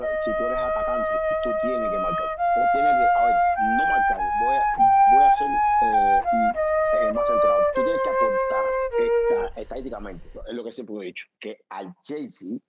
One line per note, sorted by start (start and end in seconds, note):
0.00 2.36 D#5
2.36 3.55 F5
3.55 4.15 G5
4.17 4.76 G#5
4.77 5.35 G5
5.35 5.93 G#5
5.93 6.23 G5
6.24 6.54 F5
6.54 7.13 D#5
7.14 7.73 D5
7.74 8.91 C5
8.91 9.50 A#4